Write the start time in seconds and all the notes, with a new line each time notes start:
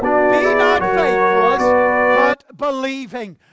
0.00 B3 D4 F#4 D5
0.41 E4 G#4
0.79 F#3 F#4 A#4 C#5
1.58 B3 B4 D5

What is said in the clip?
Be not faithless, but believing.